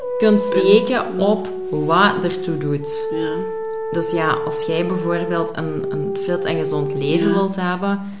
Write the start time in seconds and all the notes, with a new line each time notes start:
0.00 B4
0.95 F#4
2.79 A4
5.57 G4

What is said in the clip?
kunt steken op wat ertoe doet. ja. Dus ja, als jij bijvoorbeeld een, een fit en gezond leven Ja. wilt hebben,